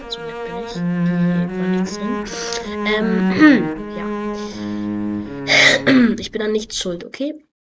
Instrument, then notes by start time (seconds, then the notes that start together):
cello
0.00 A#3
0.74 F3
1.48 F#3
1.89 G#3
2.27 A#3
2.64 G#3
3.01 F#3
3.40 D#3
3.76 G#3
4.52 G#2
5.25 C#3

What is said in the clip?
So nett bin ich. Hier war nichts drin. Ähm, ja. Ich bin an nichts schuld, okay?